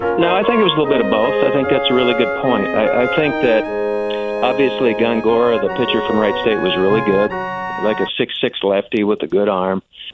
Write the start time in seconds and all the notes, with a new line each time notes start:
0.00 A#3 C#4 F4 A#4
0.20 D#4 C5
0.40 F4 A#4 C#5
0.82 C4 D#4 G#4 D#5
1.03 A#4
1.20 G#3 G#4 C5
1.62 C#4 C#5 F5
2.42 C4 D#5
2.82 C#4 C#5 F5
3.03 C5
3.23 D#4 A#4 G5
3.63 G#3 C5 G#5
5.27 C#4 F4 C#5
5.65 F#3 F#4 A#5
5.85 G#3
6.07 A#3
6.29 B3
6.46 C#4 G#5
6.88 C#3 F4
7.28 F#3 F#4 A#5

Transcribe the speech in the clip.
no, I think it was a little bit of both. I think that's a really good point. I, I think that obviously Gongora, the pitcher from Wright State, was really good, like a six six lefty with a good arm.